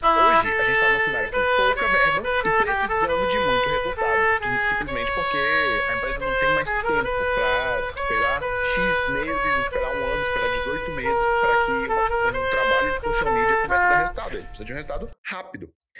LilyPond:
\new Staff \with { instrumentName = "oboe" } { \time 4/4 \tempo 4 = 136 e'4 a'2 b'4 | cis''4 b'8 a'8 g'8 a'8 b'4~ | b'4 a'4 gis'4 cis''4~ | cis''2 c''4 gis'8 ais'8 |
b'2 cis''4 b'4~ | b'4 cis''4 b'2~ | b'4 ais'2 a'8 ais'8 | c''4. ais'8 a'4 f'4 | }